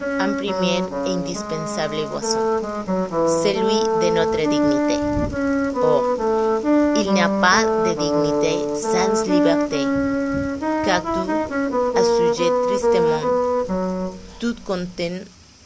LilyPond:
\new Staff \with { instrumentName = "bassoon" } { \time 4/4 \tempo 4 = 136 cis'4 fis4 cis4 gis4~ | gis4 a4 gis8 fis8 e4 | a2 d'2 | cis'4 b4 a4 d'4 |
g4 a4 d2 | a4 d'4 cis'2 | dis'4 e'8 dis'8 cis'8 b8 ais4 | b4 ais4 b4 fis4 | }